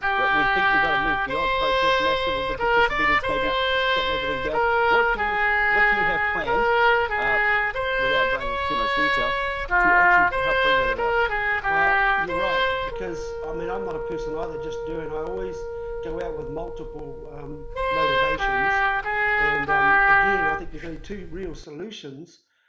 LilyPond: \new Staff \with { instrumentName = "oboe" } { \time 4/4 \tempo 4 = 93 g'2 c''2 | ais'8 d''8 c''2 ais'4 | gis'2 ais'4 gis'4 | c''4 cis''2 f'4 |
c''4 ais'8 gis'8 g'4 c''4 | ais'1~ | ais'2.~ ais'8 c''8~ | c''8 g'4 gis'4 g'4. | }